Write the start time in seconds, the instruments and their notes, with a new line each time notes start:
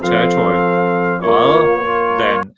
0.00 tuba F3, trombone C4, horn A4, trumpet F5
1.20 tuba A#3, trombone A#3, horn F4, trumpet C#5
1.84 trombone F4, horn A#4